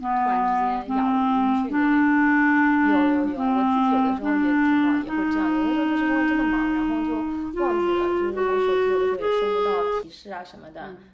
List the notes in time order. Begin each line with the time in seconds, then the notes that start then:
0.00 B3
0.86 C4
1.69 D4
3.36 C4
4.21 D4
5.05 D#4
7.53 F4
8.33 F#4
9.18 G#4